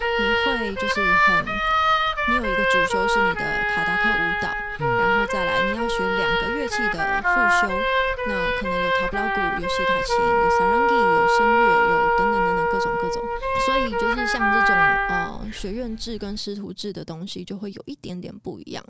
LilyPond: \new Staff \with { instrumentName = "oboe" } { \time 4/4 \tempo 4 = 125 ais'4. c''8 d''4 dis''4~ | dis''8 d''8 c''4 ais'4 gis'4~ | gis'2 ais'4 c''4 | ais'2 gis'8 g'8 f'4 |
c''4 b'4 c''4 g'4 | c''4 ais'2.~ | ais'1 | c''4 ais'8 gis'8 g'2 | }